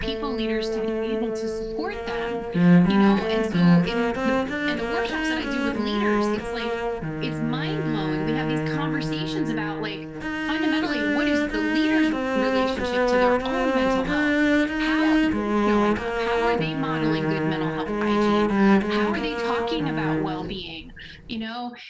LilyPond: \new Staff \with { instrumentName = "cello" } { \time 4/4 \tempo 4 = 94 a2. ais4 | f8 g8 a8 f8 ais8 c'8 d'8 ais8 | dis'8 cis'8 gis4 ais4 dis4~ | dis1 |
dis'4 d'4 dis'4 c'4 | b4 c'4 d'4 dis'4 | gis4 ais4 dis2 | gis4 g8 gis8 ais4 dis4 | }